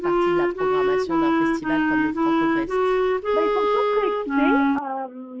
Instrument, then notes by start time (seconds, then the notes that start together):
clarinet
0.00 F4
0.54 F#4
1.06 E4
1.60 D#4
2.13 E4
2.66 F#4
3.22 G#4
4.26 C#4